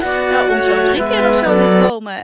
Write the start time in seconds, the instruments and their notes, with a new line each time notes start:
0.00 cello B3 F#4, clarinet D5 F#5
0.49 cello A3, clarinet C#5
0.96 cello G#3 B3, clarinet B4 E5
1.45 cello F#3, clarinet A4 D5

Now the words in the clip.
nou, ons wel drie keer of zo liet komen.